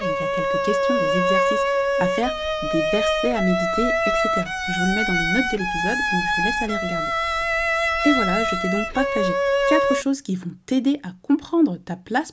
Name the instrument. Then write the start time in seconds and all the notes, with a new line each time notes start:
violin
0.00 C#5
2.22 D#5
3.35 E5
4.45 F#5
5.59 G#5
6.68 E5
8.94 C#5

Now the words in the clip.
Il y a quelques questions, des exercices à faire, des versets à méditer, etc. Je vous le mets dans les notes de l'épisode, donc je vous laisse aller regarder. Et voilà, je t'ai donc partagé quatre choses qui vont t'aider à comprendre ta place